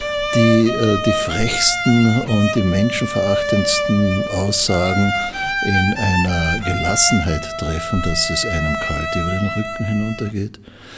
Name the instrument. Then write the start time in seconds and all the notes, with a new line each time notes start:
violin
0.00 D5
0.65 D#5
1.28 F5
2.27 D#5
2.55 D5
4.67 F5
5.33 G5
5.95 A5
6.28 G5
6.62 F5
7.27 E5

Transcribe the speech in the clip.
die äh, die frechsten und die menschenverachtendsten Aussagen in einer Gelassenheit treffen, dass es einem kalt über den Rücken hinuntergeht